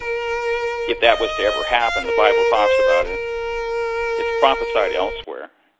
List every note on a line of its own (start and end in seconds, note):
0.00 1.00 A#4
1.03 1.79 D#5
1.80 2.04 F5
2.04 2.54 A#4
2.54 3.05 C5
3.05 5.21 A#4